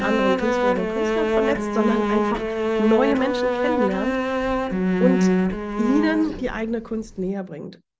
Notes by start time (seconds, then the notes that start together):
0.00 C4
0.39 B3
0.76 A3
1.55 G#3
2.37 A3
3.17 B3
3.91 C4
4.70 F#3
5.51 G#3